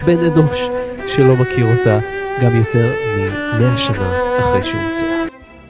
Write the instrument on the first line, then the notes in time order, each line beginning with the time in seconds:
cello
0.01 B3
0.99 G4
1.32 F#4
1.98 G4
2.63 A4
3.30 D4
3.61 C#4
3.96 B3
4.62 E4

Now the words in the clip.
בן אנוש שלא מכיר אותה גם יותר ממאה שנה אחרי שהומצאה.